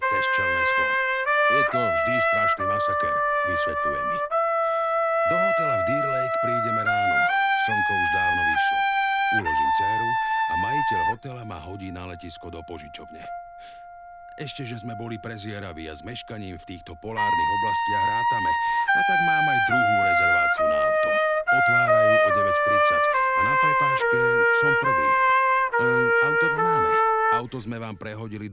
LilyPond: \new Staff \with { instrumentName = "trumpet" } { \time 4/4 \tempo 4 = 70 c''4. d''8 e''4 d''4~ | d''4 e''2. | f''8 g''8 gis''4 g''4 a''4~ | a''4 f''2.~ |
f''1 | ais''2 g''4 f''4 | dis''4 f''8 dis''8 d''4 c''4 | ais'4 c''4 ais'4 a'4 | }